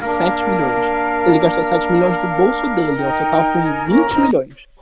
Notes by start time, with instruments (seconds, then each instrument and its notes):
0.00 double bass A#3, saxophone D4, trumpet A#4, flute F5
2.96 double bass D#4, saxophone D#4, flute G5
3.64 flute G#5
3.86 double bass A#3, saxophone C#4, flute A#5
4.12 double bass C4, saxophone D#4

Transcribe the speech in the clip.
7 milhões ele gastou 7 milhões do bolso dele. Ao total foram 20 milhões.